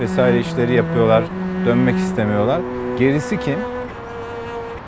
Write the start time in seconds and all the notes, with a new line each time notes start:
0.00 F#3
0.42 E3
1.29 F#3
2.20 B2
3.02 B3
3.91 A#3